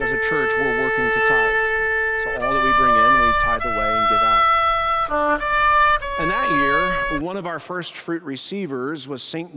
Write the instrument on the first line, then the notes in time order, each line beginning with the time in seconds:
oboe
0.00 A4
2.40 D5
3.59 E5
5.08 D4
5.39 D5
6.01 C#5